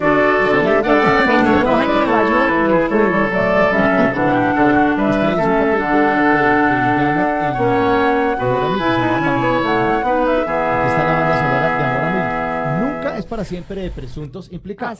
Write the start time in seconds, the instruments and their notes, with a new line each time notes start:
0.00 bassoon D4, clarinet F#4, oboe A4, flute D5
0.43 bassoon D3
0.62 clarinet G4, flute E5
0.82 bassoon D4, clarinet A4, oboe D5, flute F#5
1.02 bassoon C#4
1.26 bassoon B3, clarinet D4
1.44 bassoon A3, oboe C#5
1.64 bassoon G#3, clarinet E4, oboe B4, flute E5
1.85 flute D5
2.04 bassoon A3, oboe A4, flute C#5
2.47 bassoon E3, flute B4
2.71 oboe G#4
2.89 bassoon A3, oboe A4, flute C#5
3.10 bassoon G3
3.29 bassoon F#3, clarinet A3, flute D5
3.70 bassoon G3, clarinet C#4, flute E5
3.89 bassoon F#3
4.13 bassoon E3, clarinet D4, flute F#5
4.33 oboe G4
4.55 bassoon D3, oboe A4
4.73 oboe F#4
4.96 bassoon G3, oboe B4, flute E5
5.36 bassoon A3, clarinet C#4, oboe A4
5.75 bassoon D3, clarinet D4, flute F#5
7.14 bassoon D4
7.53 bassoon A#3, clarinet C#4, oboe C#5
8.36 bassoon B3, clarinet F#4, oboe B4
8.76 bassoon E4, clarinet E4, flute G#5
9.00 bassoon D#4
9.20 bassoon C#4, oboe C#5
9.39 bassoon B3
9.62 bassoon A3, flute F#5
10.02 bassoon B3, clarinet D#4, oboe B4
10.26 flute E5
10.45 bassoon E3, clarinet B3, oboe G#4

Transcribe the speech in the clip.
de bien. Pelirroja en Nueva York me fue bien. Qué bueno, qué bueno. Usted hizo un papel de, eh, de villana en eh, Amor a Mil que se llamaba Magnolia Guzmán. Aquí está la banda sonora de Amor a Mil. Nunca es para siempre de presuntos Ah, implicados.